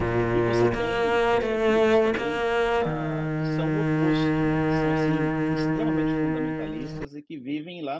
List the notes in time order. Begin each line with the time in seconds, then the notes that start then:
0.00 A#2
0.74 A#3
1.41 A3
2.17 A#3
2.86 D#3